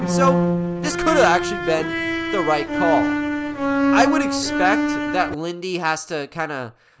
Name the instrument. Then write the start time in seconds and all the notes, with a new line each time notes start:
double bass
0.00 F3
0.89 F4
1.79 E4
2.67 D4
3.55 C#4
4.44 D4